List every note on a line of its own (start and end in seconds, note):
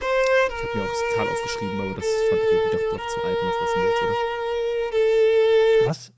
0.01 0.49 C5
0.49 1.97 A#4
1.99 2.97 A4
2.97 4.91 A#4
4.91 5.90 A4